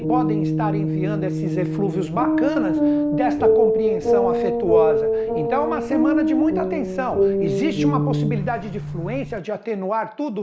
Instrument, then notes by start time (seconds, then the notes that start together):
tuba
0.00 D#3
2.17 D#4
2.76 D4
3.40 A3
4.04 A#3
4.66 A3
5.27 A#3
5.90 D#4
6.49 F#3
7.14 G3
7.74 D3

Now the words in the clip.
podem estar enviando esses eflúvios bacanas desta compreensão afetiva afetuosa. Então é uma semana de muita atenção. Existe uma possibilidade de fluência, de atenuar tudo?